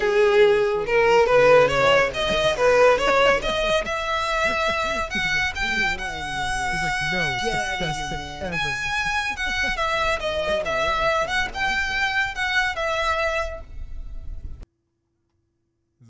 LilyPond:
\new Staff \with { instrumentName = "violin" } { \time 4/4 \tempo 4 = 141 gis'2 ais'4 b'4 | cis''4 dis''4 b'4 cis''4 | dis''4 e''2. | fis''4 g''4 fis''2~ |
fis''1 | gis''2 fis''4 e''4 | dis''4 e''4. fis''8 g''4~ | g''4 fis''4 e''2 | }